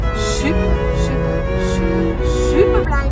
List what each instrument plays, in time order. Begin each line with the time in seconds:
0.00 cello G#3, viola G#4, violin B4 E5
0.38 cello F#3, violin D#5
0.74 cello E3, violin C#5
1.43 cello F#3, viola F#4, violin A#4
1.80 viola E4
2.16 cello B2, viola D#4, violin F#4 B4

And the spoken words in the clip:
super, super, super, super blij